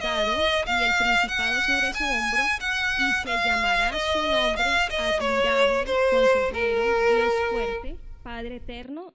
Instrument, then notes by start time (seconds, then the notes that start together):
violin
0.00 D#5
0.66 F5
1.27 F#5
1.94 G#5
2.60 F#5
3.26 F5
3.91 D#5
4.56 F5
4.90 D#5
5.19 C#5
5.86 C5
6.53 A#4